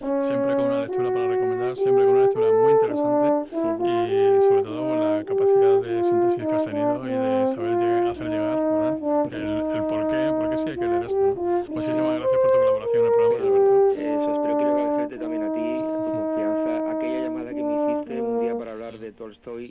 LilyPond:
\new Staff \with { instrumentName = "horn" } { \time 4/4 \tempo 4 = 103 cis'4. fis'4. g'4 | a'4 d'4 e'8 f'8 g'4 | dis'4 g'4 f'4 dis'8 d'8 | c'4 f'4 dis'4. d'8 |
dis'2~ dis'8 f'8 g'8 f'8 | dis'4 c''4 ais'4 g'4 | d'2 dis'2~ | dis'2 d'4 ais4 | }